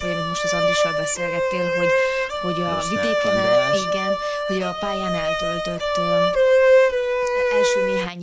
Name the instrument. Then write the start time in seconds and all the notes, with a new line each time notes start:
violin
0.00 D5
1.16 C5
2.29 D5
4.61 D#5
5.80 D5
6.34 C5
6.90 B4